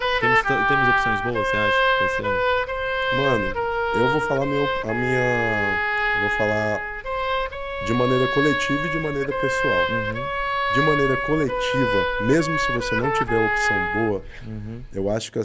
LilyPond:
\new Staff \with { instrumentName = "oboe" } { \time 4/4 \tempo 4 = 136 b'8 a'8 g'2 c''4~ | c''4 b'4 c''2 | ais'2 c''4 gis'4~ | gis'1 |
c''4 cis''2.~ | cis''4 c''2 cis''4~ | cis''2 b'2 | cis''4 b'8 a'8 gis'2 | }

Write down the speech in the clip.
Temos, temos opções boas, você acha, pra esse ano? Mano, eu vou falar meu, a minha. Eu vou falar de maneira coletiva e de maneira pessoal. Uhum, De maneira coletiva, mesmo se você não tiver opção boa, uhum, eu acho que a